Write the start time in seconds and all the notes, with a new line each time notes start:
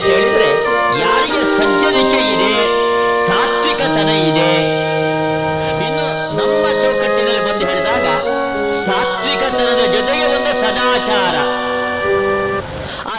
0.00 G3 G4 A#4 D#5
0.30 A3
0.63 A#3 F4 D5
0.94 A4 C5
1.28 D#4 G4 A#4
1.57 D4 F4
1.91 C4 D#4 C5
2.24 A4
2.51 A#3 F4 A#4 D5
3.77 D#3 D#4 G5
6.30 G#3 C5 D#5
6.97 G#4
7.59 C#4 C#5 E5
7.93 B3
8.22 A#3 C#4 F#5
8.53 G#3
8.83 F#3 F#4 B4
9.16 A#4 E5
9.50 B3 B4 D#5
11.37 D5
12.01 G3 G4